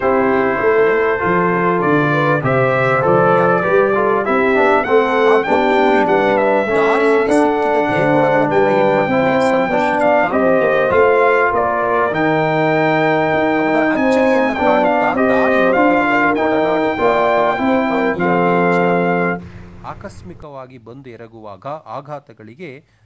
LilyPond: <<
  \new Staff \with { instrumentName = "trumpet" } { \time 4/4 \tempo 4 = 99 c''2. d''4 | e''4 d''2 e''4 | fis''4 g''4 fis''8 e''4. | fis''2 g''2~ |
g''8 f''8 dis''4 f''4 d''4 | g''2. gis''4 | g''8 f''8 dis''4 f''4 g''4~ | g''2 f''2 | }
  \new Staff \with { instrumentName = "horn" } { \time 4/4 g'4 a'2~ a'8 b'8 | c''2 b'8 a'8 g'4 | a'4 g'4 b'4 a'4~ | a'4 c''4 b'4 c''4 |
d''4 c''2 ais'4~ | ais'2. c''4 | d''4 c''4. ais'4. | d''4 c''8 ais'8 a'2 | }
  \new Staff \with { instrumentName = "trombone" } { \time 4/4 e'2 f'2 | g'4 a'4 g'8 f'8 e'8 d'8 | c'4 d'2 cis'4 | d'2. e'4 |
d'4 g'4 f'2 | dis'1 | d'4 g'4 f'4 dis'4 | f'4 e'4 c'2 | }
  \new Staff \with { instrumentName = "tuba" } { \time 4/4 c'4 a4 f4 d4 | c4 f4 g4 c'8 b8 | a4 b4 g4 a4 | d'4 d4 g4 c'4 |
b4 c'8 ais8 a4 ais4 | dis2 dis'4 c'4 | b4 c'4 d'4 dis'4 | ais4 c'4 f2 | }
>>